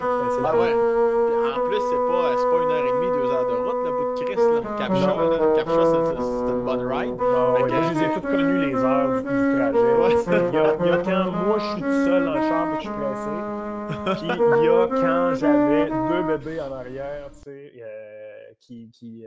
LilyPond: \new Staff \with { instrumentName = "bassoon" } { \time 4/4 \tempo 4 = 117 b4 ais2 b4~ | b1~ | b8 ais8 gis8 fis8 e8 dis8 e4 | b,2 b4 e'8 dis'8 |
cis'4 c'4 cis'4 ais4 | f8 dis8 f8 fis8 gis4 cis'4 | dis'4 gis2. | ais4 c'4 d'4 dis'4 | }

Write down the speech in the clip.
c'est la vie. Puis en plus, c'est pas, pas une heure et demie, deux heures de route, le bout de Chris. Là. Capcha, là. Capcha c'est une bonne ride. Ah, oui. Moi, je les ai toutes connues les heures du, trajet. Il, y a, il y, a, quand moi, je suis tout seul dans le champ et que je suis pressé. Puis il y a quand j'avais deux bébés en arrière, tu sais, euh, qui, qui,